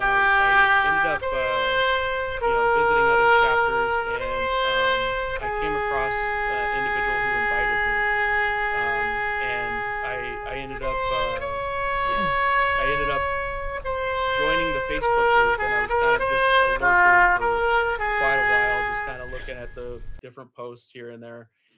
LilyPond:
\new Staff \with { instrumentName = "oboe" } { \time 4/4 \tempo 4 = 100 g'2 c''2 | ais'2. c''4~ | c''4 gis'2.~ | gis'1~ |
gis'2 c''4 cis''4~ | cis''2. c''4~ | c''4 ais'4 gis'8 ais'8 c''4 | f'4 ais'4 gis'2 | }